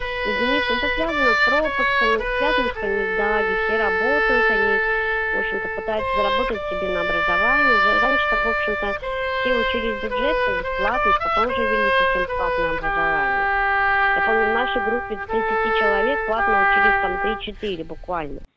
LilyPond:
\new Staff \with { instrumentName = "oboe" } { \time 4/4 \tempo 4 = 110 b'2 d''4 cis''4 | b'4 a'2.~ | a'2. c''4 | d''1~ |
d''8 c''2 b'4 c''8 | d''8 e''8 c''4. b'4 g'8~ | g'1 | a'2 g'2 | }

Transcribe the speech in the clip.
единицы. Но это связано с пропусками, связано, что они, бедолаги, все работают, они, в общем-то, пытаются заработать себе на образование. Раньше-то, в общем-то, все учились бюджетно, бесплатно, потом же ввели совсем платное образование. Я помню, в нашей группе 30 человек платно учились там 3-4 буквально.